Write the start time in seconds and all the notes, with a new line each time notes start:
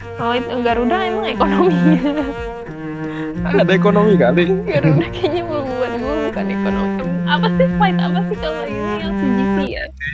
0.01 A#3
0.68 A3
1.35 G3
1.65 F3
1.99 A#3
2.67 D#3
3.34 F3
4.66 A#2
5.67 A#3
5.99 A3
6.34 G3
7.03 F3
8.34 A#3
8.67 G#3
9.00 G3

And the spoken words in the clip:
oh itu Garuda emang ekonominya ada ekonomi kali Garuda kayaknya mau buat gue bukan ekonomi. Em, apa sih flight apa sih kalau ini LCGC ya?